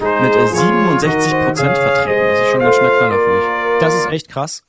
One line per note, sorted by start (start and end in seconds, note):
0.00 0.50 G#3
0.00 0.51 D#4
0.00 1.02 G#4
0.00 0.53 C5
0.50 1.02 F3
0.50 1.01 C#5
0.56 1.05 F4
1.01 1.55 D#3
1.01 1.55 F#4
1.01 1.29 A#4
1.01 1.53 D#5
1.29 1.55 C5
1.55 2.08 C#3
1.55 2.59 G#4
1.55 2.06 C#5
1.55 2.06 F5
2.06 2.60 G#3
2.06 3.09 C5
2.06 2.58 D#5
2.59 3.09 A3
2.59 4.13 F4
2.59 3.10 F5
3.09 4.13 A#3
3.09 4.13 A#4
3.09 4.13 D5